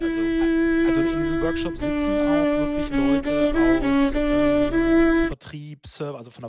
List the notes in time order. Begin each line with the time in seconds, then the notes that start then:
0.00 E4
1.80 D4
2.91 C#4
3.24 D4
3.54 E4
3.81 C#4
4.13 D4
4.71 E4